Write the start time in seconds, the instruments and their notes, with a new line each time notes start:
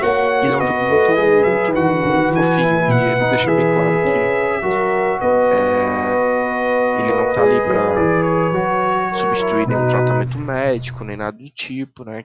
0.00 tuba A#3, trombone F#4, horn C#5, trumpet F#5
0.57 tuba B3, horn B4, trumpet D#5
0.89 tuba A3
1.15 tuba G#3, trombone G#4
1.43 tuba F#3, trumpet E5
1.74 tuba E3, trombone F#4, trumpet F#5
2.04 tuba D#3
2.29 tuba E3, trumpet G#5
2.62 trombone E4
2.87 tuba B2, trumpet F#5
3.19 trombone D#4
3.43 tuba E3, trombone G#4, trumpet E5
4.03 tuba C#4
4.62 tuba F#3, trombone F#4, horn A#4
5.20 tuba B3, horn B4, trumpet D#5
7.07 tuba A#3
7.36 tuba G#3, trombone G#4
7.66 tuba F#3
7.95 tuba E3, trumpet D5
8.22 trumpet C#5
8.51 tuba F#3, trombone F#4
9.11 horn A#4
9.39 trombone E4
9.65 tuba B2, trombone D#4, horn F#4, trumpet B4